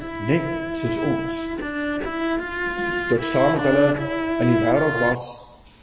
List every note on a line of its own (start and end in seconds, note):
0.00 1.58 E4
1.61 2.00 D4
2.04 2.39 E4
2.39 3.18 F4
3.18 3.57 E4
3.57 3.97 D4
3.97 4.75 E4
4.75 5.15 F4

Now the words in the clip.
net soos ons. Toe ek saam met hulle in die wêreld was,